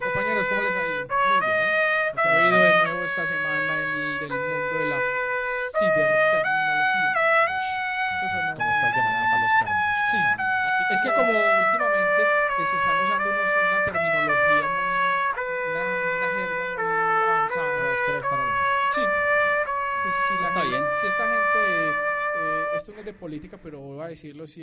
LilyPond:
\new Staff \with { instrumentName = "trumpet" } { \time 4/4 \tempo 4 = 84 b'4. cis''8 dis''4 e''8 dis''8 | cis''2 b'2 | dis''4 fis''4 e''8 fis''4. | gis''8 a''4 gis''4 fis''4 e''8~ |
e''8 d''4 cis''4 d''4 e''8 | d''8 cis''4 b'2 a'8~ | a'8 b'4 cis''4 d''4 cis''8~ | cis''4 d''2. | }